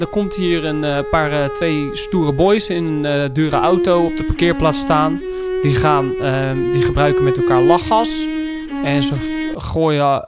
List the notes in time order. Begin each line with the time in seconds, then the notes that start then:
0.00 G#4
3.49 F4
3.92 D#4
4.36 C#4
5.20 F#4
6.51 F4
6.96 F#4
7.37 F4
7.80 D#4
8.70 C#4
9.15 D#4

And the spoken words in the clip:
er komt hier een eh, paar, eh, twee stoere boys in een eh, dure auto op de parkeerplaats staan. Die, gaan, ehm, die gebruiken met elkaar lachgas. En ze gooien